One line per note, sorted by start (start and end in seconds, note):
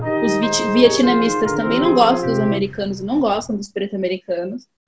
0.00 0.43 D#3
0.00 1.01 D#4
0.00 0.44 G4
0.00 0.42 D#5
0.42 0.85 G#3
0.42 1.65 G#4
0.42 0.82 C5
0.83 1.05 G3
0.83 1.02 C#5
1.01 1.25 F3
1.01 1.61 F4
1.01 1.42 C5
1.25 1.45 D#3
1.45 1.63 D3
1.45 1.83 A#4
1.61 1.81 E3
1.61 2.61 C4
1.61 2.05 G4
1.81 2.22 F3
1.81 2.22 G#4
2.05 2.45 F4
2.22 2.64 C3
2.22 2.62 G4
2.46 2.66 E4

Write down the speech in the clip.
Os viet- vietnamistas também não gostam dos americanos e não gostam dos preto-americanos.